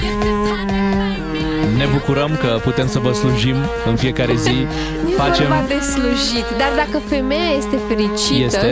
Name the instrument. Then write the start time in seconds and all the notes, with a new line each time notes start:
cello
0.01 G#3
0.57 G3
1.17 D#3
1.74 G#3
1.99 A#3
2.29 C4
2.56 A#3
2.85 G#3
3.43 A#3
3.98 D#3
5.12 C4
5.72 C#4
6.27 A#3
6.85 G#3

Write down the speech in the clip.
Ne bucurăm că putem să vă slujim în fiecare zi. Nu e vorba de slujit, dar dacă femeia este fericită Este,